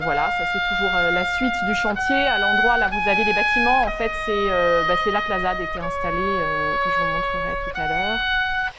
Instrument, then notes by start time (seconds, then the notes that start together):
oboe
0.00 F5
1.95 F#5
2.91 G#5
3.86 D#5
5.81 C#5
7.74 F#5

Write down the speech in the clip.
voilà, ça c'est toujours euh, la suite du chantier. À l'endroit là, vous avez les bâtiments. En fait, c'est euh, bah, là que la ZAD était installée, que je vous montrerai tout à l'heure.